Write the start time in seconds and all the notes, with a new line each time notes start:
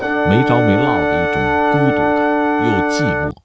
0.00 D4 A4 F#5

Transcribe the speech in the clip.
没着没落的一种孤独感，又寂寞。